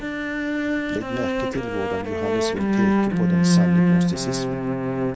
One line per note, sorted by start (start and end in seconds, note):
0.00 1.01 D4
1.01 1.53 C4
1.55 2.05 A#3
2.05 2.56 A3
2.58 3.10 G3
3.12 4.13 F3
4.13 5.14 C3